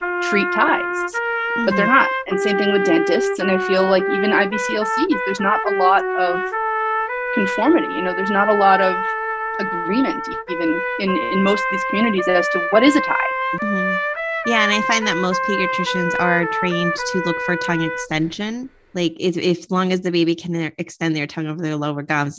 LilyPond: \new Staff \with { instrumentName = "trumpet" } { \time 4/4 \tempo 4 = 106 f'2 ais'4 c''4 | g'2 fis'4 g'4 | b'8 a'8 b'8 a'8 g'8 fis'4 a'8~ | a'8 b'4 a'2~ a'8~ |
a'2~ a'8 b'4 c''8~ | c''4. d''4 c''4. | d''4 e''8 d''8 c''8 b'8 c''4 | b'4 a'8 d''8 b'2 | }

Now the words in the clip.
treat ties mm-hmm. but they're mm-hmm. not and same thing with dentists and i feel like even ibclcs there's not a lot of conformity you know there's not a lot of agreement even in in most of these communities as to what is a tie mm-hmm. Yeah, and I find that most pediatricians are trained to look for tongue extension. Like if, if long as the baby can extend their tongue over their lower gums,